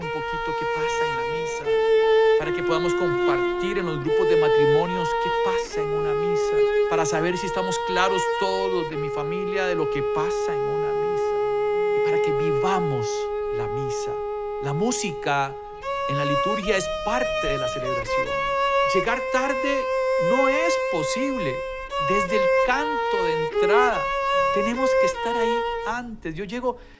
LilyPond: \new Staff \with { instrumentName = "violin" } { \time 4/4 \tempo 4 = 74 ais'2 a'4 f'4~ | f'4 a'4 ais'4 gis'4~ | gis'4 ais'2 gis'4~ | gis'1~ |
gis'2.~ gis'8 cis''8~ | cis''8 dis''4. cis''16 c''16 cis''4 c''8~ | c''2. cis''8 c''8 | ais'4 gis'8 cis''4 c''8 ais'4 | }